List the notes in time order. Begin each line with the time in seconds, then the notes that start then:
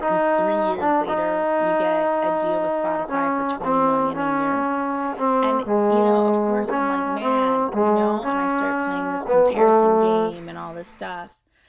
0.00 D#4
0.80 D4
1.08 D#4
3.08 C#4
3.64 C4
4.14 C#4
5.17 C4
5.65 G#3
6.69 C#4
7.21 C4
7.73 G#3
8.22 C#4
9.27 B3
9.55 A3